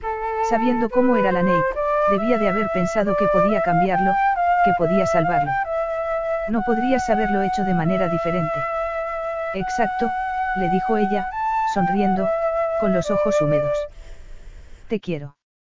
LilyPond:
\new Staff \with { instrumentName = "flute" } { \time 4/4 \tempo 4 = 138 a'2 b'4 c''4 | d''4 e''2 d''4 | e''8 f''8 g''4 f''4 e''4 | f''8 g''8 e''2 fis''4~ |
fis''2 e''2~ | e''2 fis''2~ | fis''2 a''4 g''8 fis''8 | e''2 d''2 | }